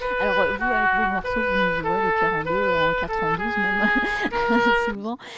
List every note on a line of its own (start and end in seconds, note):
0.00 0.59 B4
0.59 1.21 F#4
1.24 1.83 B4
1.83 2.45 A4
2.45 3.07 B4
3.08 3.38 A4
3.38 4.30 G#4
4.31 4.93 A#4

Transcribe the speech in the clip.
Alors euh, vous, avec vos morceaux, vous nous ouvrez le cœur en deux, en quatre, en douze même, souvent.